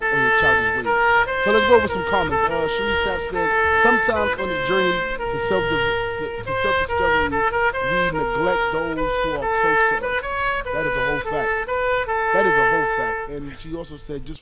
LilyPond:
\new Staff \with { instrumentName = "oboe" } { \time 4/4 \tempo 4 = 144 a'2 ais'4 c''4~ | c''8 ais'4 a'8 ais'2 | a'2 b'8 c''4.~ | c''8 ais'2. c''8~ |
c''8 ais'4 a'8 ais'8 c''4 ais'8~ | ais'4. b'4 a'4. | b'8 cis''4 b'4. a'4 | b'4 a'2. | }